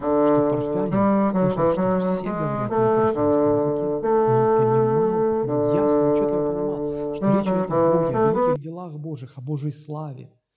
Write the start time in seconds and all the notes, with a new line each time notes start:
0.00 D3
0.91 G3
1.33 F#3
1.55 E3
1.75 F#3
2.24 G#3
2.69 A3
3.14 D3
4.01 A3
5.46 D3
7.20 G3
7.44 F#3
7.68 E3
8.12 A3
8.33 B3